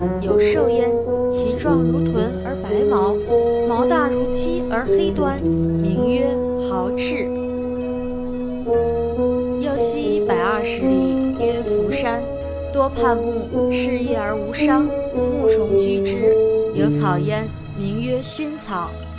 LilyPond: \new Staff \with { instrumentName = "tuba" } { \time 4/4 \tempo 4 = 111 fis8 gis8 ais4 b4 e4 | fis4 gis4 ais4 b4~ | b4 g8 fis8 e4 b4~ | b1 |
ais4 b4 ais8 gis8 ais4 | c'4 ais8 gis8 cis'2 | ais4 b4 cis'4 d'8 cis'8 | b8 a8 g4 a4 d4 | }